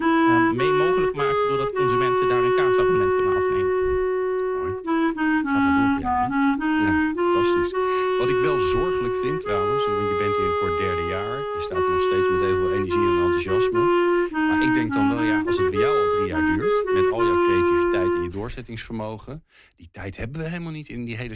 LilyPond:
\new Staff \with { instrumentName = "clarinet" } { \time 4/4 \tempo 4 = 105 e'4 fis'4 gis'4 fis'4~ | fis'1~ | fis'8 e'8 dis'8 cis'4 b8 cis'8 dis'8~ | dis'8 f'4 fis'2~ fis'8~ |
fis'8 gis'2.~ gis'8~ | gis'8 fis'2 f'4 fis'8 | f'4 dis'4 cis'8 dis'8 f'16 fis'16 gis'8~ | gis'8 dis'8 gis'8 fis'8 f'2 | }